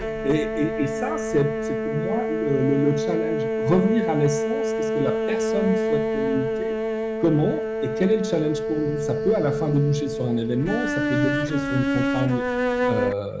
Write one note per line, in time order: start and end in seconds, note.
0.00 10.66 A3
10.66 11.48 D4
11.49 12.29 C#4
12.29 13.11 B3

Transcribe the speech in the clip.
Et, et, ça, c'est pour moi le, le, challenge. Revenir à l'essence, qu'est-ce que la personne souhaite communiquer, comment et quel est le challenge pour nous. Ça peut à la fin déboucher sur un événement, ça peut déboucher sur une campagne